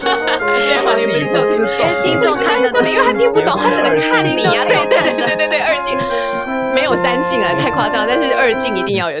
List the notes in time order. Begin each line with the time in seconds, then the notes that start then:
0.00 A#3 C#4 A#4 F#5
0.20 D#4 C5
0.39 G#3 F4 C#5 F5
0.62 C#4
0.78 G3 A#4 D#5
1.20 G#3 G#4 C5
1.60 C#4 C#5 F5
2.04 C4
2.29 A#3 C#4 A#4 F#5
2.72 C4 D#4 G#4 D#5
3.13 C#4 F5
3.33 D#4 F#5
3.54 D4 F4 A#4 G#5
3.95 D#4 G5
4.34 G#3 C5 G#5
5.67 C#4 F4 C#5
5.91 C4
6.07 A#3 G5
6.44 C4 E4 C5
6.87 F3 F4 A5
7.30 F4
7.50 E4
7.69 D4 D5
7.89 C4
8.10 A#3 G5
8.50 C4 E4 C5
8.72 G4